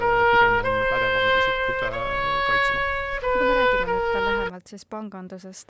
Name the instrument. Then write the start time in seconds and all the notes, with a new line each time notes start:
oboe
0.00 A#4
0.63 C5
1.91 C#5
3.22 B4
3.86 A#4